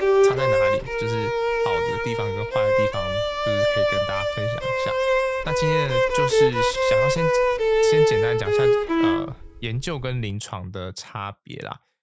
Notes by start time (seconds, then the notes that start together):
0.00 G4
0.37 C5
0.86 A#4
2.50 C5
2.92 D5
4.60 C5
5.45 B4
5.89 C5
6.09 B4
6.30 A4
6.52 B4
6.73 C5
7.16 B4
7.58 A4
8.44 G#4
8.88 E4